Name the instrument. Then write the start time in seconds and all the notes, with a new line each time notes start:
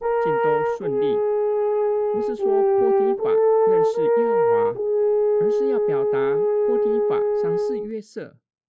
horn
0.01 A#4
0.81 G#4
2.38 G4
3.18 A4
3.94 A#4
4.75 G#4